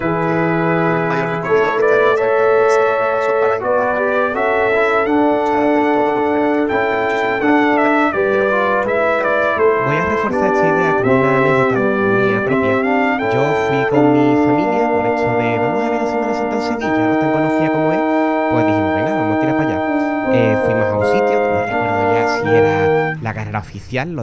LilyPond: <<
  \new Staff \with { instrumentName = "trumpet" } { \time 4/4 \tempo 4 = 83 b'2 cis''8 d''8 e''4~ | e''4 d''4 e''4 fis''4~ | fis''4~ fis''16 g''4 fis''8 e''8 d''8.~ | d''16 e''8 d''8 c''4 d''4 e''8.~ |
e''16 d''4 e''8 f''8 g''4 f''8.~ | f''2.~ f''16 g''8.~ | g''1~ | g''4 f''2 g''4 | }
  \new Staff \with { instrumentName = "horn" } { \time 4/4 gis'2 a'8 b'8 cis''4~ | cis''4 b'4 a'2~ | a'2.~ a'16 b'8.~ | b'4~ b'16 a'4 g'4.~ g'16~ |
g'2~ g'16 a'4.~ a'16~ | a'16 ais'2.~ ais'8.~ | ais'1 | c''2 ais'2 | }
  \new Staff \with { instrumentName = "trombone" } { \time 4/4 e'2. a'4~ | a'4 fis'8 g'8 fis'8 e'8 d'4~ | d'4~ d'16 e'4 d'4 g'8 f'16~ | f'16 e'2 d'4 c'8.~ |
c'16 g4 c'8 d'8 e'4 d'8.~ | d'2.~ d'16 dis'8.~ | dis'1~ | dis'2 d'4 ais4 | }
  \new Staff \with { instrumentName = "tuba" } { \time 4/4 e2 a2~ | a4 b4 cis'4 d'4~ | d'4~ d'16 cis'4 d'4 g8.~ | g16 gis4 a4 b4 c'8.~ |
c'16 b4 c'4 cis'4 d'8.~ | d'16 ais2. dis'8.~ | dis'2.~ dis'8 d'8 | c'8 ais8 gis4 ais4 dis4 | }
>>